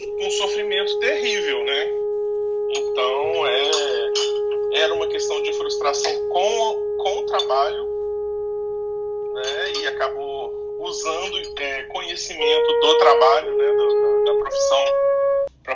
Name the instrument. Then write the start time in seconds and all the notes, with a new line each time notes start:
horn
0.00 G#4
12.38 A#4
13.42 G#4
14.48 C#5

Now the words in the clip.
com um sofrimento terrível, né? Então, é, era uma questão de frustração com, com o trabalho, né, e acabou usando é, conhecimento do trabalho, né, da, da, da profissão, para